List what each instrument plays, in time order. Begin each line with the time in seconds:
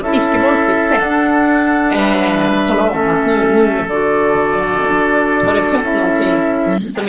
0.00 bassoon C#4, clarinet E4, oboe A4, flute E5
0.98 clarinet D4, bassoon D4, flute F#5
1.94 bassoon G3, oboe B4, flute E5
2.90 bassoon A3, clarinet C#4, oboe A4
3.87 bassoon D3, clarinet F#4, flute D5
4.85 bassoon D4
5.81 bassoon C#4, clarinet E4, flute E5